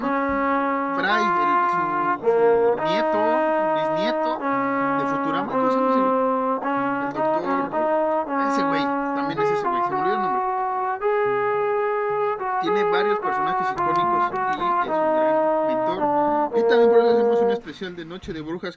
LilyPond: \new Staff \with { instrumentName = "trombone" } { \time 4/4 \tempo 4 = 109 cis'2 f'2 | ais4 dis'2. | cis'2 c'2 | cis'4 dis'8 cis'8 dis'4 cis'4~ |
cis'4 gis'8 f'8 fis'2 | gis'2~ gis'8 fis'8 gis'4 | fis'4 f'4 fis'8 f'8 dis'4~ | dis'4 d'4 ais2 | }